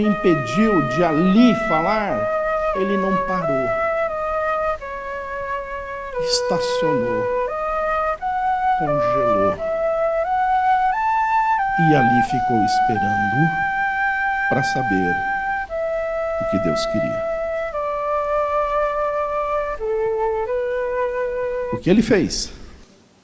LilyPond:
\new Staff \with { instrumentName = "flute" } { \time 4/4 \tempo 4 = 88 dis''2 e''4 dis''4 | cis''4 e''4 dis''4 cis''4~ | cis''4 b'2 dis''4 | fis''4 d''4 e''4 fis''4 |
a''4 g''4 fis''4 g''4~ | g''2. e''4~ | e''2 d''2~ | d''4 a'4 b'2 | }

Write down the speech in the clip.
impediu de ali falar, ele não parou. Estacionou, congelou, e ali ficou esperando para saber o que Deus queria. O que ele fez?